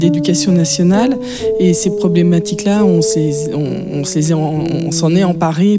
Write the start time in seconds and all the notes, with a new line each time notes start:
0.00 D4
0.44 C#4
0.93 B3
1.39 A3
1.81 G#3
2.76 A3
3.64 F#3
4.55 E3